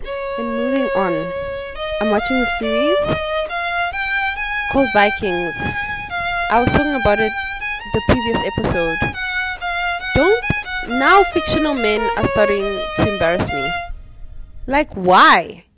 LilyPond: \new Staff \with { instrumentName = "violin" } { \time 4/4 \tempo 4 = 138 cis''1 | dis''4 f''4 d''4 dis''4 | f''4 g''4 gis''4 g''4 | gis''2 f''4 g''4~ |
g''4. gis''8 ais''2 | gis''4 fis''4 f''4 fis''4 | gis''8 fis''8 f''4 dis''4 f''8 ais'8 | cis''4 dis''2 f''4 | }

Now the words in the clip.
Then moving on, I'm watching the series called Vikings. I was talking about it the previous episode. Don't now fictional men are starting to embarrass me. Like why?